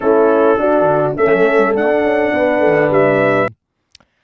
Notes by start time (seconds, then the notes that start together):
0.00 A3 C#4 E4 A4
0.57 D4 F#4
1.16 A3 C#4 A4 E5
1.74 D4 F#5
2.03 C#4
2.33 B3 B4
2.59 A3
2.90 G3 E5